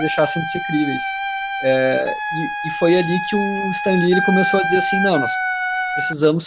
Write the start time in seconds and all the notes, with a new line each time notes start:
0.00 G5
2.05 G#5
4.10 G5
5.13 F#5